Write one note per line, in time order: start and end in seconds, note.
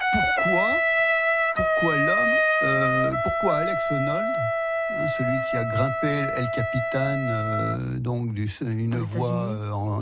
0.00 0.37 F#5
0.37 1.54 E5
1.56 3.11 D#5
3.11 7.79 E5